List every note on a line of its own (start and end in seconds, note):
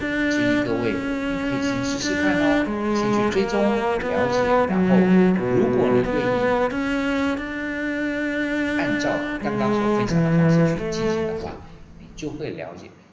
0.00 0.66 D4
0.66 2.00 C#4
2.02 2.65 D4
2.65 3.33 G#3
3.33 4.00 A#3
4.01 4.68 B3
4.68 5.35 F#3
5.38 6.04 B2
6.04 6.71 B3
6.71 7.38 C#4
7.38 9.40 D4
9.40 10.08 G#3
10.09 10.77 E3
10.78 11.46 A3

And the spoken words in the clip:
建议各位你可以先试试看哦。先去追踪了解，然后如果你愿意按照刚刚所分享的方式去进行的话，你就会了解，